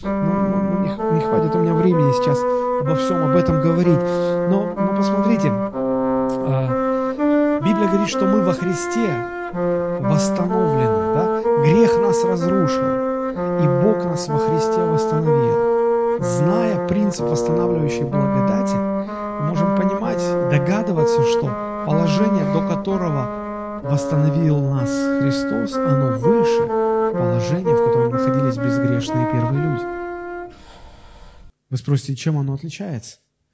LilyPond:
\new Staff \with { instrumentName = "bassoon" } { \time 4/4 \tempo 4 = 63 g4 a4 b4 c'4 | f4 g4 c4 c'8 d'8 | e'8 c'8 f'4 f8 g8 a4 | ais4 c'4 f4 a4 |
ais4 f4 ais,4 g4 | gis8 g8 f4 ais8 gis8 g4 | gis4 cis4 cis'4 c'8 ais8 | a8 f8 ais8 c'8 cis'8 dis'8 f'4 | }